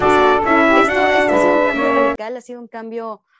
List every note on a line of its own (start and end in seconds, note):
0.00 0.42 D4
0.00 0.41 F#4
0.00 0.65 A4
0.00 0.42 D5
0.44 0.84 C#4
0.44 0.85 E4
0.44 0.88 E5
0.67 0.86 G4
0.84 1.28 D4
0.84 1.72 D4
0.84 1.29 F#4
0.84 1.28 F#5
1.28 1.74 G#3
1.28 1.73 B4
1.28 2.15 E5
1.74 2.15 A#3
1.74 2.15 C#4
1.74 2.15 C#5